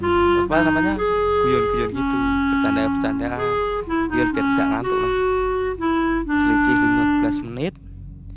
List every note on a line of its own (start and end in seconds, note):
0.01 0.48 F4
0.48 0.96 D#4
0.96 1.91 G#4
1.91 3.35 C#4
3.36 3.84 G#4
3.86 4.08 E4
4.08 4.32 D#4
4.32 4.80 C#4
4.80 5.76 F#4
5.77 6.25 E4
6.25 7.45 D4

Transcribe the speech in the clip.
apa namanya guyon-guyon gitu bercanda bercandaan guyon biar tidak ngantuk lah. Selisih 15 menit